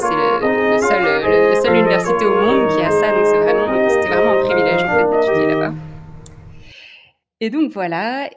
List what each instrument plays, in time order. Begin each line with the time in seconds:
0.00 tuba A#3, trombone F4, horn A#4, trumpet C#5
0.38 tuba C4, horn G#4, trumpet D#5
0.45 trombone D#4
0.81 tuba C#4, trombone F4, trumpet F5
1.02 trombone G4, horn A#4
1.22 tuba G#3, trombone G#4, horn C5, trumpet D#5
1.65 tuba F3, trombone A4, trumpet F5
1.85 trumpet D#5
2.04 tuba A#3, trombone F4, horn A#4, trumpet C#5
2.24 tuba G#3
2.47 tuba G3, trombone D#4
2.65 tuba D#3
2.84 tuba G#3, horn G#4, trumpet C5
3.46 tuba A#3, trumpet C#5
3.66 tuba C4, horn G4, trumpet D#5
3.86 tuba A#3
4.07 tuba G#3, horn C5
4.29 tuba G3
4.48 tuba G#3, trumpet F5
4.68 tuba F3
4.86 trombone D4, horn A#4
4.92 tuba A#3
5.11 trumpet D#5
5.27 tuba D#3, trombone G4